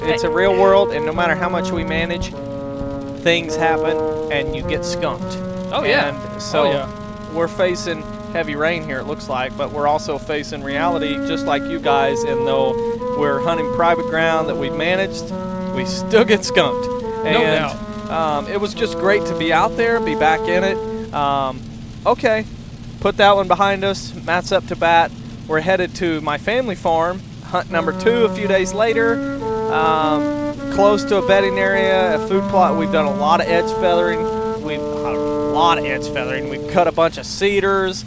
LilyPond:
\new Staff \with { instrumentName = "bassoon" } { \time 4/4 \tempo 4 = 52 ais4 fis4 cis4 dis4 | f8 fis8 gis2.~ | gis4~ gis16 cis'4 ais4 b8.~ | b16 e4 fis4 b8 a8 gis8.~ |
gis16 e4 a4 d4.~ d16~ | d1 | fis4 cis'8 a8 d'8 cis'8 b8 a8 | g4 a4 d2 | }